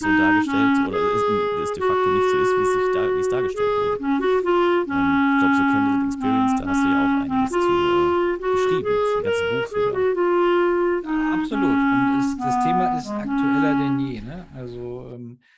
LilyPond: \new Staff \with { instrumentName = "clarinet" } { \time 4/4 \tempo 4 = 136 dis'4 cis'4 gis'2 | fis'1 | gis'4 cis'8 fis'8 f'4 cis'4~ | cis'2 c'4 cis'4~ |
cis'8 c'8 f'2 fis'4 | gis'4 ais'4 gis'8 fis'8 f'4~ | f'4 dis'4 cis'2 | b4. gis8 cis'2 | }